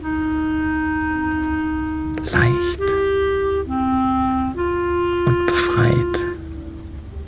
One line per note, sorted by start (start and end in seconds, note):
0.00 2.27 D#4
2.29 2.75 F4
2.77 3.65 G4
3.65 4.54 C4
4.54 6.36 F4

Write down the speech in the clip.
leicht und befreit